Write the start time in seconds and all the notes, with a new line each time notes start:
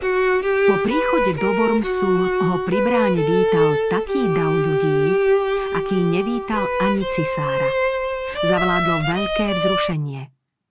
0.02 F#4
0.42 G4
0.89 B4
1.36 A#4
1.83 F#4
2.70 B4
3.16 A4
4.06 G4
6.52 B4
7.00 C5
8.34 D5
8.57 E5
9.02 F5
9.15 D#5
9.47 D5